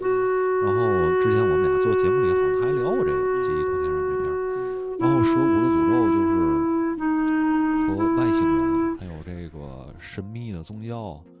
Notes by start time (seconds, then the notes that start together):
0.00 F#4
4.99 E4
6.96 D#4
7.96 E4